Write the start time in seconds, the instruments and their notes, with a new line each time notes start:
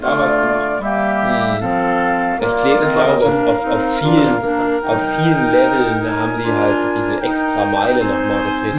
0.00 bassoon D3, clarinet A3, oboe F4, flute D5
0.78 bassoon G3, clarinet A#3, oboe G4, flute E5
1.60 bassoon F3, clarinet C4, oboe A4, flute F5
2.38 bassoon A#3, clarinet A#3, oboe F4
2.44 flute D5
2.80 clarinet C4, flute D#5
3.18 clarinet D4, oboe A#4, flute F5
3.59 bassoon C4, clarinet D#4
4.01 bassoon D4, clarinet F4
4.41 bassoon A#3, clarinet D4
4.81 bassoon D#4, clarinet D#4, flute G5
6.01 flute G#5
6.40 bassoon D4, clarinet F4
7.20 clarinet D#4, bassoon D#4, flute G5
7.98 bassoon C4, oboe C5, flute G#5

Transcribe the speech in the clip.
damals gemacht haben. Hm. Ich glaube, auf, auf, auf, vielen, auf vielen Leveln haben die halt so diese extra Meile nochmal getreten.